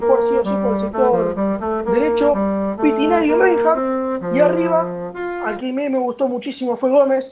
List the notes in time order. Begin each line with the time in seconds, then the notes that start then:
0.00 A#3
0.43 G3
0.92 A3
1.11 F3
1.35 G3
1.60 A3
1.85 A#3
2.33 G3
2.77 A3
3.27 A#3
3.73 C4
4.20 F3
5.13 F4